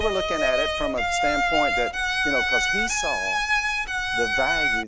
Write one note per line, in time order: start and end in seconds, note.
0.00 0.95 D#5
0.97 1.93 F5
1.93 2.89 F#5
2.89 3.86 G#5
3.87 4.83 F#5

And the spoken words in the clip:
were looking at it from a standpoint that, you know, because he saw the value